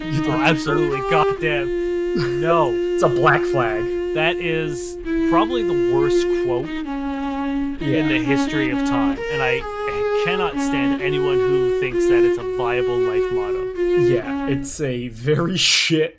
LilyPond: \new Staff \with { instrumentName = "viola" } { \time 4/4 \tempo 4 = 131 dis'4. f'8 g'4 f'4~ | f'1~ | f'2. e'4 | f'2~ f'8 dis'8 cis'4~ |
cis'4 dis'4 cis'8 dis'8 cis'4 | ais'4 gis'2 cis'4 | fis'2 f'4 fis'4~ | fis'2 f'4 cis'4 | }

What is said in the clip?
You oh, absolutely. goddamn. No. It's a black flag. That is probably the worst quote yeah. in the history of time. And I cannot stand anyone who thinks that it's a viable life motto. Yeah, it's a very shit.